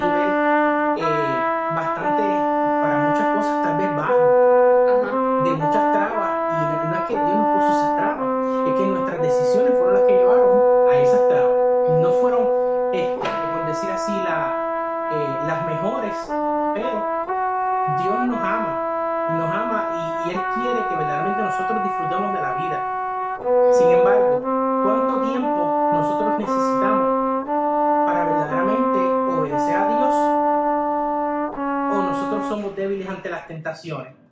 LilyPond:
\new Staff \with { instrumentName = "trombone" } { \time 4/4 \tempo 4 = 59 d'4 e'4 d'2 | b4 c'8 d'8 e'4 d'4 | c'4 b2.~ | b4 e'2. |
d'8 e'8 fis'4 e'2 | fis'2. b4 | c'4 d'4 c'4 d'4 | c'4 d'2 cis'4 | }